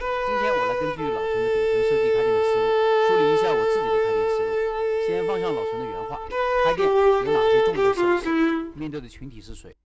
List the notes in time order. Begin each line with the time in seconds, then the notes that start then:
0.00 B4
0.96 A4
6.31 B4
6.77 G4
7.26 A4
7.76 G4
7.96 F4
8.24 E4